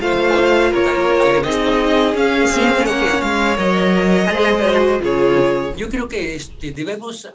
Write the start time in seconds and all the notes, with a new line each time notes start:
0.00 A3 F4 C5 F5
0.71 A#3 A#4 C#5
1.43 C4 D#4 G#4 D#5
2.14 C#4 F5
2.50 C4
2.85 A#3 C#5 F#5
3.21 G#3 F5
3.56 F#3 A#4 D#5
4.29 G#3 G#4 C5
4.65 F#4
4.99 C#3 F4 G#4 C#5